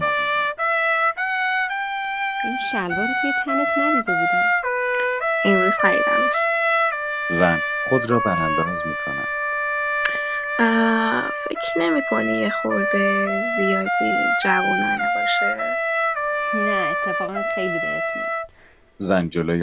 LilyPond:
\new Staff \with { instrumentName = "trumpet" } { \time 4/4 \tempo 4 = 104 d''4 e''4 fis''4 g''4~ | g''4 fis''4 e''4 f''4 | b'4 e''4 d''4 e''4 | d''2 cis''4 d''4~ |
d''1 | e''2 d''4 e''4 | f''4 g''4 f''4 e''4 | d''2 e''2 | }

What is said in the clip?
آویزد. این شلوار رو توی تنت ندیده بودم امروز خریدمش زن خود را برانداز می کند. فکر نمی کنی یه خورده زیادی جوونانه باشه نه اتفاقا خیلی بهت میاد زن جلوی